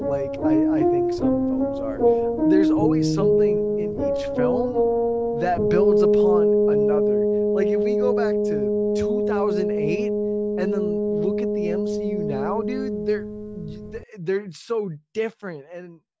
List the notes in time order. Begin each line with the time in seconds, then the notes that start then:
0.00 C#4
0.41 D#4
0.79 F4
1.21 C4
1.58 C#4
1.99 A#3
2.37 D#4
2.78 D#3
3.17 G#3
3.98 C#4
4.35 B3
4.73 A#3
5.56 G#3